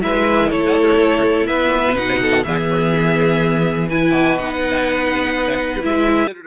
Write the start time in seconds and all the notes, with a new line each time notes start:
0.00 G#3 E4 B4 E5
0.50 A3 A4 C#5
1.46 B3 B4 E5
1.94 B2 D#4 F#5
2.21 A4
2.43 E3 B3 G#4 E5
3.88 E4 B4 G#5
4.37 B3 D#4 F#5
5.81 G#3 E4 E5